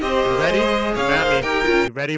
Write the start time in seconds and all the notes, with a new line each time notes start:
0.00 C4 G4 C5 D#5
0.26 A#3
0.46 G#3 G#4
0.94 C#4 C#5 F5
1.18 A#3 C5
1.41 D#4 G4 A#4 G5
1.64 C#4 F4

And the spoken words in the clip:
You ready? come at me. You ready?